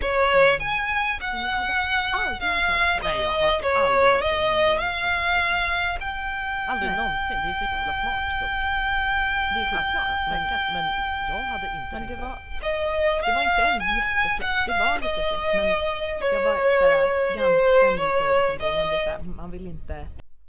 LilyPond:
\new Staff \with { instrumentName = "violin" } { \time 4/4 \tempo 4 = 100 cis''4 gis''4 fis''2 | f''4 dis''4 cis''4 dis''4 | f''2 g''2~ | g''1~ |
g''1~ | g''4 dis''4 f''4 gis''4 | fis''8 f''8 dis''2 cis''4~ | cis''4 c''4 cis''4 dis''4 | }